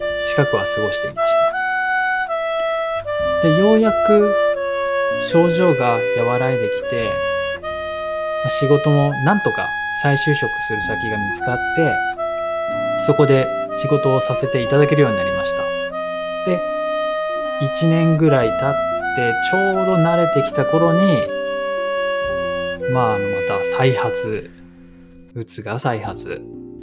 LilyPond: \new Staff \with { instrumentName = "clarinet" } { \time 4/4 \tempo 4 = 79 d''4. e''8 fis''4 e''4 | d''4 e''8 d''8 cis''4 b'4~ | b'4 cis''4 dis''2 | gis''2. fis''4 |
e''2 dis''4 cis''4~ | cis''4 dis''2. | e''4 fis''4 e''4 d''4 | cis''2 b'2 | }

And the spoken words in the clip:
近くは過ごしていました。で、ようやく症状が和らいできて、仕事もなんとか再就職する先が見つかって、そこで仕事をさせていただけるようになりました。で、1年ぐらい経ってちょうど慣れてきた頃に、まあ、あのまた再発、うつが再発